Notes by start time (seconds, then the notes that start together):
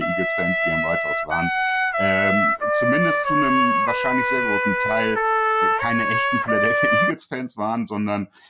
0.00 E5
1.29 F#5
1.92 E5
2.60 D5
3.24 C#5
3.87 B4
5.15 A4
5.79 C#5
6.47 D5